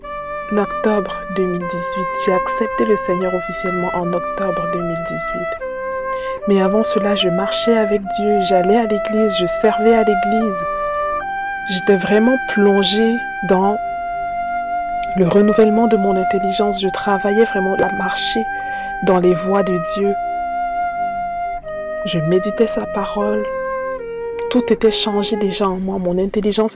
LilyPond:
\new Staff \with { instrumentName = "flute" } { \time 4/4 \tempo 4 = 75 d''2 c''2 | e''4 d''4 e''4 c''4 | d''4 e''4 f''4 e''4 | f''4 d''4 g''2~ |
g''4 f''2 dis''8 f''8~ | f''4 g''2. | dis''4 f''2 dis''4~ | dis''4 c''4 ais'4 gis'4 | }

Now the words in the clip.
octobre 2018. J'ai accepté le Seigneur officiellement en octobre 2018. Mais avant cela, je marchais avec Dieu, j'allais à l'église, je servais à l'église. J'étais vraiment plongée dans le renouvellement de mon intelligence. Je travaillais vraiment à marcher dans les voies de Dieu. Je méditais sa parole. Tout était changé déjà en moi. Mon intelligence